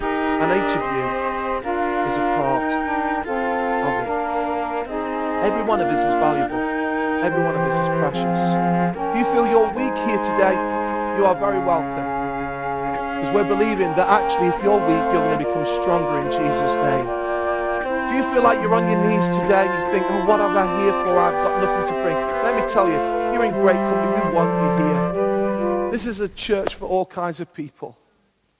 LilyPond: <<
  \new Staff \with { instrumentName = "flute" } { \time 4/4 \tempo 4 = 74 dis''2 f''4 g''4 | f''2 dis''4 f''4 | g''2 f''4 g''4 | gis''2 f''2~ |
f''4 g''4 f''4 d''4 | f''4 g''2 a''4~ | a''2 g''4 e''4 | f''4 e''4 d''2 | }
  \new Staff \with { instrumentName = "flute" } { \time 4/4 ais'4 c''4 ais'2 | a'4 ais'4 gis'4 f'4 | ais'4 c''4 gis'4 ais'4 | c''2 gis'2~ |
gis'4 ais'4 c''4 ais'4 | c''4 d''4 c''2~ | c''4 d''2 c''4~ | c''8 b'8 c''2 b'4 | }
  \new Staff \with { instrumentName = "saxophone" } { \time 4/4 g'2 f'4 dis'8 d'8 | c'4 d'4 dis'4 ais4 | dis'4 g'4 c'4 cis'4 | dis'2 cis'2~ |
cis'2 c'4 f'4~ | f'2 e'4 f'4~ | f'2 g'2 | f'4 g'4 a'4 g'8 f'8 | }
  \new Staff \with { instrumentName = "cello" } { \time 4/4 dis'8 d'8 c'4 d'4 dis'4 | f'4 ais4 c'4 d'4 | dis'4 e4 f4 ais4 | gis2 cis2 |
cis'4 ais4 a4 ais4 | a4 ais4 c'4 f4 | f'8 e'8 d'8 c'8 b4 c'8 b8 | a4 g4 f4 g4 | }
>>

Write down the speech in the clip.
and each of you is a part of it. Every one of us is valuable, every one of us is precious. If you feel you're weak here today, you are very welcome. Because we're believing that actually, if you're weak, you're going to become stronger in Jesus' name. If you feel like you're on your knees today and you think, oh, what am I here for? I've got nothing to bring. Let me tell you, you're in great company. We want you here. This is a church for all kinds of people.